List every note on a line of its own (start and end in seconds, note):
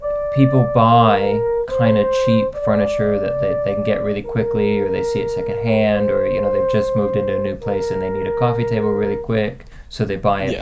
0.00 0.85 D5
0.88 1.68 A#4
1.68 2.52 C5
2.54 4.23 D5
4.24 5.92 A#4
5.92 7.61 C5
7.61 9.30 A#4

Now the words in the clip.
People buy kind of cheap furniture that they, they can get really quickly or they see it secondhand or you know they've just moved into a new place and they need a coffee table really quick so they buy a Yeah.